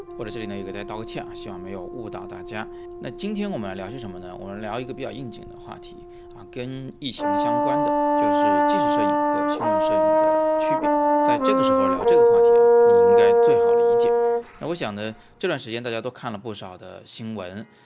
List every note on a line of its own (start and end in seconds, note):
0.00 7.18 F4
7.18 9.58 D4
9.63 10.82 D#4
10.82 11.38 D4
11.38 11.98 C4
12.02 14.42 A#3